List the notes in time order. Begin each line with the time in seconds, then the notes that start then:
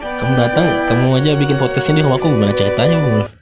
0.00 B3 D5 G5
0.53 E4
1.08 A#3 F#4 C#5 F#5
2.19 B3 B4 D5